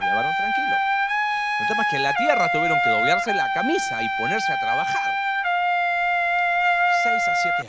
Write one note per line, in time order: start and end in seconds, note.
0.00 1.08 G5
1.08 2.15 G#5
2.15 3.24 F5
3.26 5.43 G5
5.43 7.62 F5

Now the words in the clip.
llevaron tranquilo. El tema es que en la tierra tuvieron que doblarse la camisa y ponerse a trabajar. 6 a 7